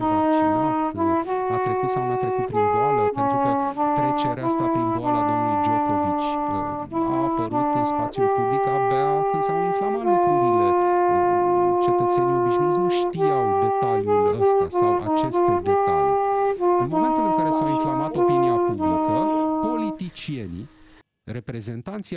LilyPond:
\new Staff \with { instrumentName = "saxophone" } { \time 4/4 \tempo 4 = 96 dis'4. e'8 fis'2 | gis'4 cis'4 d'4 e'4 | d'2. e'4 | d'4 g'2. |
f'1~ | f'4 g'4. gis'8 g'8 f'8 | dis'8 f'8 g'4. f'8 dis'4~ | dis'4 f'4 dis'2 | }